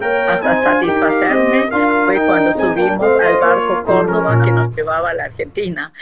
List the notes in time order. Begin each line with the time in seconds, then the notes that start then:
0.00 A#3 A#4 C#5 G5
0.41 C4 D#4 C5 G#5
0.63 D4 F4
0.82 D#4 G4 A#4 G5
1.08 F5
1.28 C4 C5 D#5
1.67 D4 F4 A#4 F5
2.13 D#4 G5
2.32 D4
2.55 C4 G#4 G#5
2.75 A#3 D4 A#4 G5
2.99 A3 C4 C5 F5
3.20 F4 D#5
3.40 A#3 C#5
3.63 A#4
3.84 F3 D#4 A4 C5
4.06 C#4 A#4
4.27 A#2 F4